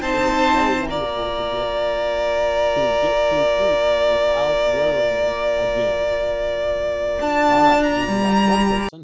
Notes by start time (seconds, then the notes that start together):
0.00 C4 D#4 C5 A5
0.86 A#3 F4 D5 A#5
7.20 D4 A5
7.83 A#5
8.07 G3